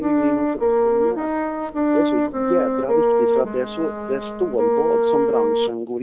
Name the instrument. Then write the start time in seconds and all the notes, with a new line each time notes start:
bassoon
0.00 D4
0.59 A#3
1.15 D#4
1.73 D4
2.32 C4
2.87 A#3
3.43 G#3
4.56 A#3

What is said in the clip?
ju inom crossen med. Det är så jädra viktigt för att det är så, det stålbad som branschen går